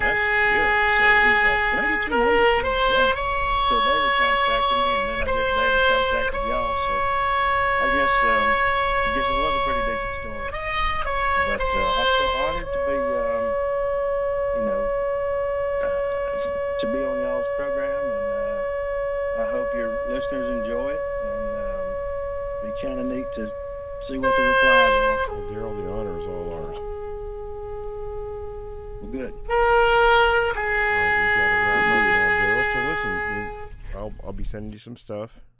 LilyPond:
\new Staff \with { instrumentName = "oboe" } { \time 4/4 \tempo 4 = 57 gis'2 ais'8 c''8 cis''4~ | cis''4 c''4 cis''2~ | cis''2 dis''8 cis''8 c''4 | cis''1~ |
cis''1~ | cis''2. c''4 | gis'1 | ais'4 gis'2. | }